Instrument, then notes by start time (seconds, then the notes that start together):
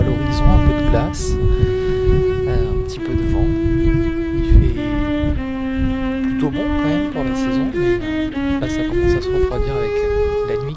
viola
0.00 D4
1.19 F#4
2.98 E4
4.75 D4
5.36 C4
6.53 D4
7.13 C4
7.73 F4
8.00 D#4
8.33 C#4
8.62 D#4
8.91 F4
9.21 F#4
9.51 G#4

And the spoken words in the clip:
à l'horizon, un peu de glace, un petit peu de vent. Il fait plutôt bon quand même pour la saison, mais euh, Là, ça commence à se refroidir avec la nuit